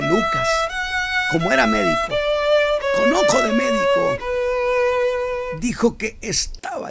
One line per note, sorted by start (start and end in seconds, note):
0.00 0.69 E5
0.69 1.39 F#5
1.39 2.09 E5
2.10 2.79 D5
2.81 3.14 C#5
3.14 3.31 D5
3.31 3.48 E5
3.48 4.18 C#5
4.20 5.59 B4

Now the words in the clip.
Lucas, como era médico, con ojo de médico, dijo que estaba